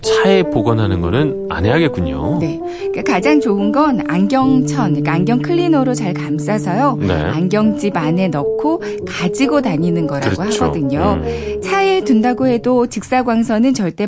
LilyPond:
\new Staff \with { instrumentName = "tuba" } { \time 4/4 \tempo 4 = 150 a4 d'4 e8 f8 g4 | b4 c'8 d'8 e'8 f'8 g'8 g8 | a4 d'2 d4~ | d1~ |
d2. d'8 cis'8 | b4 a4 gis8 fis8 gis8 ais8 | c'8 gis8 cis'4 gis4 cis'8 c'8 | ais8 gis8 fis4 gis4 cis4 | }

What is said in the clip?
차에 보관 하는 거는 안 해야겠군요. 네. 그러니까 가장 좋은 건 안경천, 그러니까 안경 클리너로 잘 감싸서요. 네. 안경집 안에 넣고 가지고 다니는 거라고 그렇죠. 하거든요. 음. 차에 둔다고 해도 직사광선은 절대